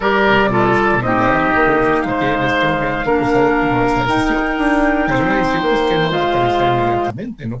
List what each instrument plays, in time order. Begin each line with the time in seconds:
0.00 bassoon G3, clarinet G4, oboe A#4, flute D5
0.50 clarinet F4, oboe A4
1.00 bassoon C4, clarinet D#4, oboe G4, flute D#5
1.54 bassoon A#3
2.01 bassoon G#3, oboe C5, flute F5
3.04 bassoon A#3, clarinet D4, oboe A#4
4.07 bassoon D#4, clarinet D#4, flute G5
4.57 bassoon D4
5.09 bassoon C4, oboe C5
5.61 bassoon A#3
6.09 bassoon G#3, clarinet F4, flute F5